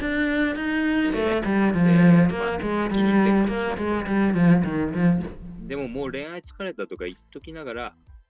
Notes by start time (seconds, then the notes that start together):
0.00 D4
0.55 D#4
1.13 A3
1.45 G3
1.73 F3
2.30 A#3
2.62 G#3
2.90 G3
3.47 A#3
3.77 G#3
4.06 G3
4.34 F3
4.64 D#3
4.93 F3